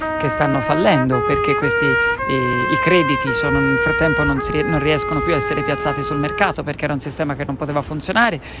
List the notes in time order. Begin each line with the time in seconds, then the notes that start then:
0.00 D#4
1.11 G#4
1.61 A#4
2.18 C5
3.26 A#4
4.36 G#4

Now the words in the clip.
che stanno fallendo perché questi, eh, i crediti sono, nel frattempo non, si, non riescono più a essere piazzati sul mercato perché era un sistema che non poteva funzionare.